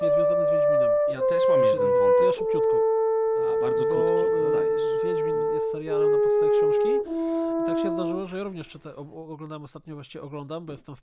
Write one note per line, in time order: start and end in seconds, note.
0.00 1.18 D5
1.18 1.76 C5
1.76 2.35 B4
2.37 5.86 A4
5.86 7.04 G#4
7.06 8.24 E4